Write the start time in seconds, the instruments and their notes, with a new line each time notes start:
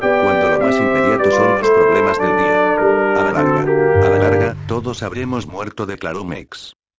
0.00 tuba B3, trombone G4, horn D5, trumpet G5
0.60 tuba C4, trumpet E5
0.75 horn C5
1.18 tuba G3, horn B4, trumpet D5
1.30 trombone F4
1.60 tuba A3, trombone E4, horn A4, trumpet C5
2.17 tuba F#3, trombone D4, trumpet D5
2.77 tuba G3, trumpet A#4
3.05 horn G4
3.33 tuba D3, trombone C4, horn F#4, trumpet A4
3.64 trombone A#3, trumpet G4
3.93 tuba G2, horn D4